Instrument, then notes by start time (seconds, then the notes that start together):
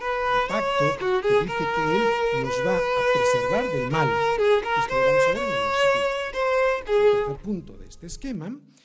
violin
0.00 B4
0.48 C#5
1.00 F#4
1.22 G#4
1.47 A#4
2.43 B4
3.90 A#4
4.38 G#4
4.63 A#4
4.89 C5
5.35 C#5
6.33 C5
6.86 G#4